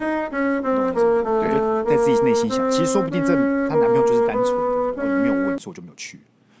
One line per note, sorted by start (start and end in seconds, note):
0.00 0.30 D#4
0.31 0.62 C#4
0.62 0.93 C4
0.94 1.23 A#3
1.23 1.84 A3
1.84 2.46 A#3
2.48 3.10 C4
3.10 3.71 C#4
3.71 4.31 A#3
4.31 4.93 B3
4.96 5.58 C#4